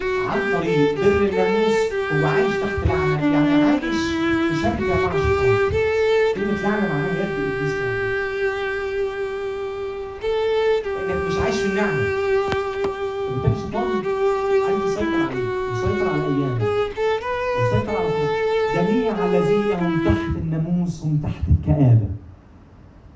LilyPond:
\new Staff \with { instrumentName = "violin" } { \time 4/4 \tempo 4 = 94 fis'8 g'8 a'8 g'8 a'4 g'4~ | g'8 fis'8 d'4 e'4. fis'8 | g'4 a'4 g'2~ | g'1 |
a'4 g'2.~ | g'4. fis'8 g'4. e'8 | fis'2 gis'8 a'8 b'4 | a'2 gis'4 e'4 | }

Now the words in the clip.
عن طريق بر الناموس هو عايش تحت لعنة. يعني عايش في شركة مع الشيطان كلمة لعنة معناها يد إبليس موجود لأنك مش عايش في النعمة. فبالتالي الشيطان عارف يسيطر عليك ويسيطر على أيامك ويسيطر على جميع الذين هم تحت الناموس هم تحت الكآبة.